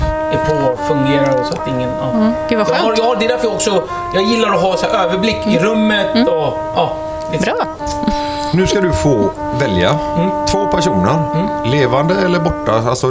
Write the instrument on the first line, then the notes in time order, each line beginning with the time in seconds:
trombone
0.00 D#4
0.76 D4
1.58 D#4
3.87 F4
4.71 D#4
7.77 D4
8.59 D#4
9.35 D4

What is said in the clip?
är på och fungerar och så att ingen... Ja. Gud vad Jag har, skönt. jag har, det är därför jag också... Jag gillar att ha så här överblick i rummet och... Ja, lite- Bra. Nu ska du få välja två personer, levande eller borta, alltså